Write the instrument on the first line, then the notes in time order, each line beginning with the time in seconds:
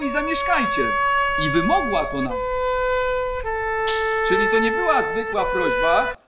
oboe
0.00 C#5
2.29 B4
3.43 A4
5.37 B4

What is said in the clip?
i zamieszkajcie. I wymogła to nam. Czyli to nie była zwykła prośba,